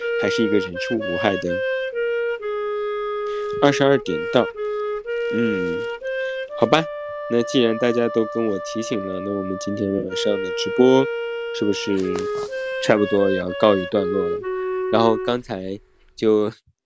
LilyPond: \new Staff \with { instrumentName = "clarinet" } { \time 4/4 \tempo 4 = 125 ais'4. c''8 cis''4 c''4 | ais'4 gis'2.~ | gis'8 ais'4 gis'4 ais'4.~ | ais'8 c''4 d''2~ d''8~ |
d''1~ | d''4 ais'2.~ | ais'4 gis'4 c''4 cis''8 c''8 | cis''4 gis'4 fis'2 | }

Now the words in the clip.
还是一个人畜无害的。二十二点到，嗯，好吧。那既然大家都跟我提醒了，那我们今天晚上的直播是不是差不多也要告一段落了？然后刚才就，